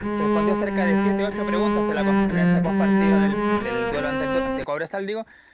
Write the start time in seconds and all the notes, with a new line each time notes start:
0.01 G#3
0.65 G3
1.32 G#3
1.96 G3
2.31 F3
2.66 G3
3.31 G#3
3.61 A#3
3.95 C4